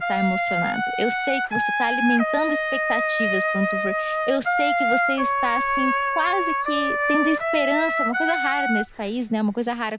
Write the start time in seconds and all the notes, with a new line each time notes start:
0.00 F5
0.73 F#5
1.50 G#5
2.19 D#5
4.44 F5
5.17 C#5
6.65 D5
7.39 E5
8.12 F#5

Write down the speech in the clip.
tá emocionado. Eu sei que você tá alimentando expectativas, Pantufer. Eu sei que você está, assim, quase que tendo esperança, uma coisa rara nesse país, né? Uma coisa rara